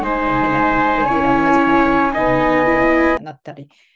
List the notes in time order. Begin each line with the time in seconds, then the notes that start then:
0.00 G#3 D#4 C5 G#5
1.06 C#4 E4 C#5
2.12 B3 D#4 D#5
2.65 E4